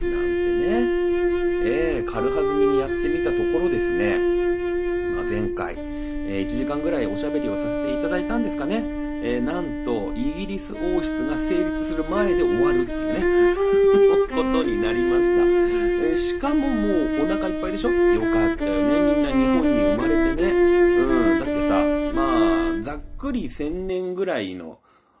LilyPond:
\new Staff \with { instrumentName = "viola" } { \time 4/4 \tempo 4 = 84 f'2. g'4 | f'1 | d'1~ | d'2. dis'4~ |
dis'4 f'4 dis'8 f'8 g'4 | c'8 f'2~ f'8 dis'4~ | dis'4 f'8 e'8 d'4 c'8 d'8 | e'8 f'4 e'8 d'4 e'4 | }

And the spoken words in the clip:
なんてね。えー、軽はずみにやってみたところですね。まあ、前回、えー1時間ぐらいおしゃべりをさせていただいたんですかね。えーなんと、イギリス王室が成立する前で終わるっていうね、ことになりました。えーしかももうお腹いっぱいでしょ？よかったよね。みんな日本に生まれてね。うん。だってさ、まあ、ざっくり1000年ぐらいの、